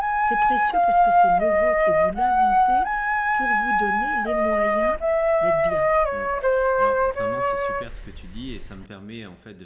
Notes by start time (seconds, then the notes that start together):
0.00 G#5
0.72 F5
1.39 D#5
2.15 F#5
2.84 G#5
4.25 D#5
5.00 E5
5.70 D#5
6.05 C#5
6.42 C5
7.15 C#5